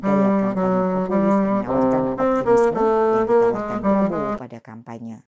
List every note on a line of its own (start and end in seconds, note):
0.02 0.54 G3
0.54 1.09 F#3
1.09 1.63 G3
1.66 2.16 C3
2.16 2.44 C4
2.44 2.71 A#3
2.73 3.27 A3
3.27 3.52 A#3
3.52 3.80 G#3
3.82 4.10 G3
4.10 4.37 G#3